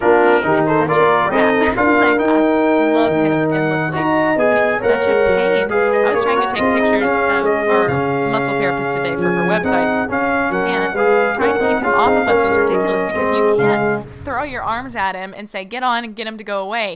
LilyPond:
<<
  \new Staff \with { instrumentName = "trumpet" } { \time 4/4 \tempo 4 = 137 ais'4. c''8 d''4 dis''4 | f''4 g''2. | fis''4 ais''4 gis''4 fis''4~ | fis''4 f''8 dis''8 cis''4 dis''4 |
f''4 dis''4 f''2~ | f''4 gis''4 fis''4 f''4 | fis''4 f''4 fis''4 f''4~ | f''4 dis''2 f''4 | }
  \new Staff \with { instrumentName = "horn" } { \time 4/4 f'4 g'8 a'8 ais'4 a'4 | ais'1~ | ais'4 dis''2 cis''4~ | cis''4 b'4 ais'4 gis'4~ |
gis'1~ | gis'1 | ais'4 b'4 ais'4 gis'4 | ais'2 gis'2 | }
  \new Staff \with { instrumentName = "trombone" } { \time 4/4 d'4 dis'4 f'4 dis'4 | f'4 dis'2.~ | dis'4 fis'4 gis'4 ais'4~ | ais'4 gis'4~ gis'16 f'16 fis'8 f'8 dis'8 |
cis'4. c'8 cis'2~ | cis'2 dis'4 cis'4~ | cis'4 gis'4 cis'8 dis'8 f'8 dis'8 | cis'2 c'4 gis4 | }
  \new Staff \with { instrumentName = "tuba" } { \time 4/4 ais4 dis4 ais4 c'4 | d'4 dis'2 dis4~ | dis4 dis'4 b4 ais8 gis8 | fis4 gis4 ais4 c'4 |
cis'4 gis4 cis2~ | cis4 f4 c'4 cis'4 | fis4 gis4 ais8 c'8 cis'8 c'8 | ais8 gis8 fis4 gis4 cis4 | }
>>